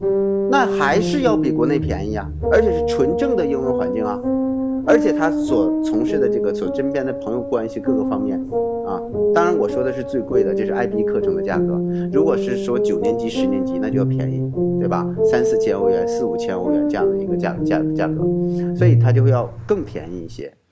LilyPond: \new Staff \with { instrumentName = "tuba" } { \time 4/4 \tempo 4 = 99 g4. f8 dis4 d,4 | ais2 b4 c'4 | d'4 dis'4 gis4 cis'4~ | cis'4 c'4 ais4 gis4 |
cis'4 g4 gis8 g8 f4 | g4 gis8 ais8 c'4 c4 | f4 a4 ais4. d'8 | g8 f8 dis4 f4 ais,4 | }